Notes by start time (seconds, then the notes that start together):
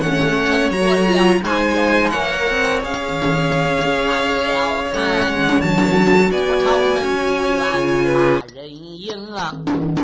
0.00 A3 C#4 C#5 F#5
0.70 F#3 F#4 A#5
1.06 F4
1.42 G#3 D#4 C5 G#5
2.10 A#3 A#4 C#5 F#5
2.50 C4
2.82 C#4 G#4 F5
4.92 A3 C#4 F#5
5.28 G#3
5.61 F#3 F#4 A5
6.31 B3 D5 G#5
7.01 C#4 C#5
7.71 C#3 F4
8.04 B4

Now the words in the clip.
乘着了大轿来得快，看了看武朝门不愿把人迎啊，